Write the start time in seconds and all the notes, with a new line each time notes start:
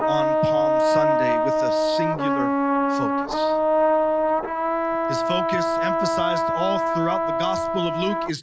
0.00 D#4
2.17 C#4
3.31 D#4
4.43 E4